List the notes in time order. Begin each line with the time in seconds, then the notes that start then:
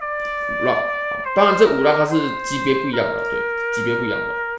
0.00 D5
1.25 C5
1.65 A#4
2.09 C5
2.92 A#4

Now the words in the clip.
五浪。好，当然这五浪它是级别不一样的，对，级别不一样的。